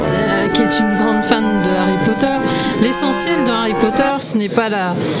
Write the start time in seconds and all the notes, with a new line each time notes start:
0.00 F#4 A4 E5
0.07 C#4
0.28 E4
0.47 D4 F#5
0.98 D3
1.38 G3 B4 G5
2.31 C4 E4 C5
2.74 F3 F4 G#5
2.99 G3
3.23 F3
3.67 A#3 C#5 G5
3.89 C4 D#4 D#5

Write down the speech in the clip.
Euh, qui est une grande fan de Harry Potter. L'essentiel de Harry Potter, ce n'est pas la,